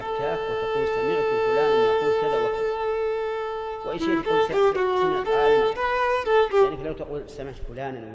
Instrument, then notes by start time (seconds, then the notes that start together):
violin
0.00 A4
3.98 E4
4.25 A4
4.52 G4
4.75 F#4
5.25 A4
5.75 B4
6.25 A4
6.50 G4